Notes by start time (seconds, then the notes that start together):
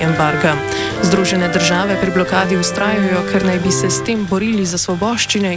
0.00 D4 F4 B4 F5
0.24 A4
0.45 E4 G4 G5
0.94 A3 C5 F5
1.36 B3 D4 D5
1.82 C4 E4 E5
2.04 G4 C5
2.25 F3 A4 D5
2.70 G3 G4
3.19 B4
3.42 F4
3.60 C3 E4 G4 C5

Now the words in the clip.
embarga. Združene države pri blokadi ustrajajo, ker naj bi se s tem borili za svoboščine